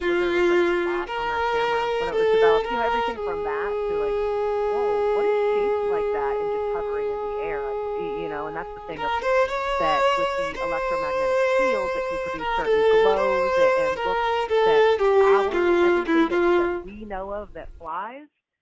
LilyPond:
\new Staff \with { instrumentName = "violin" } { \time 4/4 \tempo 4 = 114 f'2 ais'2 | a'4 ais'4 gis'2~ | gis'1~ | gis'1~ |
gis'4 ais'8 c''8 cis''2 | c''2.~ c''8 ais'8 | a'4 c''4. ais'4 a'8~ | a'8 g'4 f'4 e'8 f'4 | }